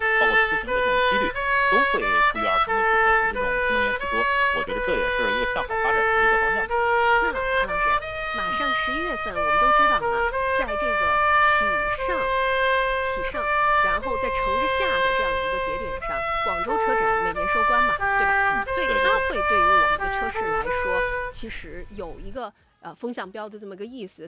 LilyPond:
\new Staff \with { instrumentName = "oboe" } { \time 4/4 \tempo 4 = 90 a'4 b'4 cis''4 d''8 e''8 | a'4 b'4 cis''4 b'4~ | b'8 a'4. ais'4 c''8 d''8 | dis''2 d''4 ais'8 c''8 |
d''2 c''2 | d''4 c''2. | e''4 a'4 d''4 g'4 | c''4 d''4 g'8 a'8 b'4 | }